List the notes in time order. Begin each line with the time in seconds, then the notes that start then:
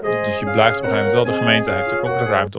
0.00 G#3 G#4 C5 D#5
0.42 C#4 C#5 F5
0.81 C4 A#4 F#5
1.02 A#3
1.23 C4 G#4 D#5 G#5
1.65 C#4 C#5 F5
1.86 F4
2.04 A#3 F#4 F#5
2.25 G#3 G#4 C5